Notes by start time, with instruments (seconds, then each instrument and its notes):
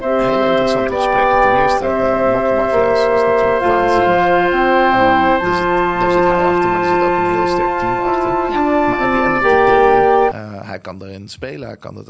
0.00 bassoon C4, clarinet G4, oboe C5, flute E5
0.88 bassoon B3, oboe D5, flute G5
1.80 bassoon C4, oboe C5, flute E5
2.71 bassoon A#3
3.59 bassoon A3, clarinet F4, flute F5
4.06 bassoon F3
4.51 bassoon C4, flute G5
4.95 clarinet E4
5.38 bassoon F3, clarinet F4, flute A5
7.61 bassoon F4
8.05 bassoon E4
8.52 bassoon D4, oboe D5
8.97 bassoon C4
9.40 bassoon A#3, clarinet G4, flute G5